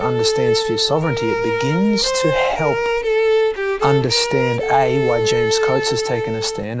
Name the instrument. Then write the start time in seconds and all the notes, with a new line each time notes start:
violin
0.00 A4
1.01 A#4
2.02 C5
2.55 A#4
3.03 A4
3.56 G4
3.79 A4
4.08 A#4
4.59 A4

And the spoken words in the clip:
understand sphere sovereignty, it begins to help understand A, why James Coates has taken a stand